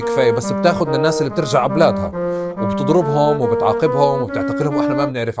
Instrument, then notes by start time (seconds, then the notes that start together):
bassoon
0.00 A#3
0.41 G3
0.84 D#3
1.29 G#3
1.67 G3
2.12 F3
2.55 G3
2.99 A3
3.39 A#3
3.82 B3
4.26 C#4
4.68 D4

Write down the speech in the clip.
كفاية بس بتاخذ من الناس اللي بترجع بلادها. وبتضربهم وبتعاقبهم وبتعتقلهم وإحنا ما بنعرف